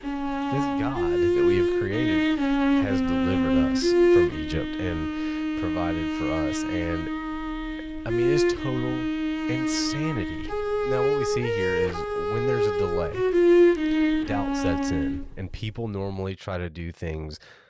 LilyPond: \new Staff \with { instrumentName = "viola" } { \time 4/4 \tempo 4 = 126 cis'2 f'2 | dis'4 cis'4 c'2 | f'4 dis'2.~ | dis'1~ |
dis'4 f'4 dis'2~ | dis'2 gis'2 | ais'4 gis'2~ gis'8 fis'8 | f'4 dis'4 cis'2 | }